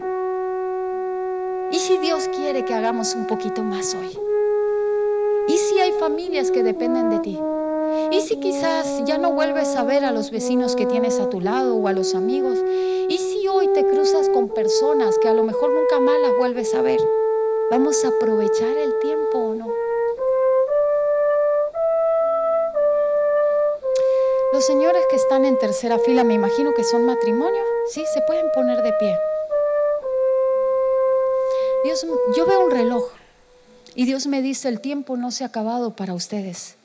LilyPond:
\new Staff \with { instrumentName = "horn" } { \time 4/4 \tempo 4 = 58 fis'1 | gis'2 fis'8 e'8 dis'4 | cis'2 b4 fis'4~ | fis'4 g'4 a'4 b'4 |
a'2. ais'8 c''8 | d''4 e''4 d''4 c''4~ | c''4 ais'2 dis''4~ | dis''8 d''8 c''2 b'4 | }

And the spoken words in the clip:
¿Y si Dios quiere que hagamos un poquito más hoy? ¿Y si hay familias que dependen de ti? ¿Y si quizás ya no vuelves a ver a los vecinos que tienes a tu lado o a los amigos? ¿Y si hoy te cruzas con personas que a lo mejor nunca más las vuelves a ver? ¿Vamos a aprovechar el tiempo o no? Los señores que están en tercera fila, me imagino que son matrimonio, ¿sí? Se pueden poner de pie. Dios, yo veo un reloj y Dios me dice, el tiempo no se ha acabado para ustedes.